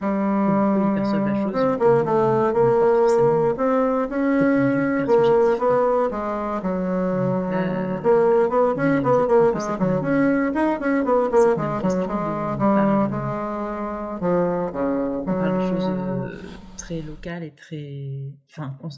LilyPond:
\new Staff \with { instrumentName = "bassoon" } { \time 4/4 \tempo 4 = 118 g2. c'8 ais8 | a4 ais2 c'4 | cis'2 ais4 b4 | gis4 fis2~ fis8. ais16~ |
ais8. b8 cis'8 b8 ais8 gis8 fis8 cis'16~ | cis'8. dis'8 cis'8 b8 ais8 gis8 fis8 gis16~ | gis8. g4 gis2~ gis16 | f4 cis4 fis2 | }